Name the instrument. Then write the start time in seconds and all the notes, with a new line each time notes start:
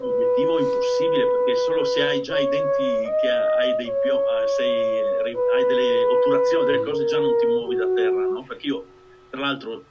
horn
0.00 B4
2.28 C#5
3.05 D#5
3.84 C#5
5.34 B4
6.89 A#4
7.64 F#4